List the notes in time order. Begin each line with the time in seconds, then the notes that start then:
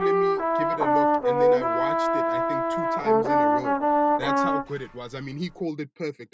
0.00 G4
0.38 E4
0.83 D4
1.21 B3
1.60 E4
3.04 A3
3.25 D4
3.62 C#4
3.80 D4
4.25 C#4